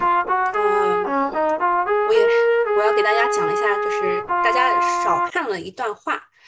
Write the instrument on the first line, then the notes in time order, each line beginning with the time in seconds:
trombone
0.00 F4
0.28 F#4
0.53 G#4
1.06 C#4
1.34 D#4
1.59 F4
1.86 G#4
2.13 A#4
2.65 G#4
4.28 F4